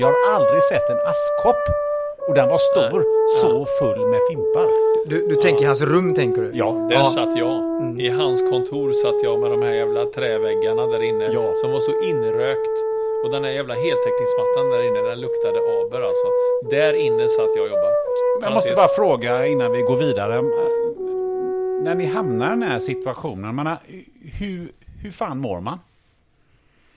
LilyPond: \new Staff \with { instrumentName = "horn" } { \time 4/4 \tempo 4 = 83 b'8 cis''8 d''2 cis''4 | a'4 cis''8 b'8 a'4 gis'4 | fis'4 e'2 fis'4 | gis'2 a'2~ |
a'2. b'4~ | b'4 ais'4 b'4 a'4~ | a'8 d''8 b'8 cis''4 b'4. | ais'4 fis'2. | }